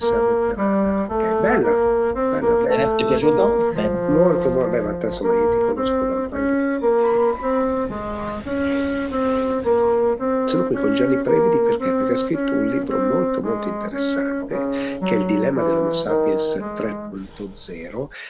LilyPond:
\new Staff \with { instrumentName = "bassoon" } { \time 4/4 \tempo 4 = 112 ais4 g4 a4 ais4 | c'8 ais8 a4 ais4 f4~ | f4.~ f16 ais4 c'4 cis'16~ | cis'8. ais4 c'4 gis4 cis'16~ |
cis'4 c'4 ais4 c'4 | cis'4 ais4 c'4 cis'4 | c'4 gis4 cis'4 cis4 | fis4 e4 dis4 gis4 | }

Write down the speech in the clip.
serve per dare ok. Bella, bella, bella. Bene, ti è piaciuto? Bene. Molto buono, beh ma te insomma io ti conosco da un paio di Sono qui con Gianni Previdi perché? Perché ha scritto un libro molto molto interessante che è Il dilemma dell'Homo sapiens 3.0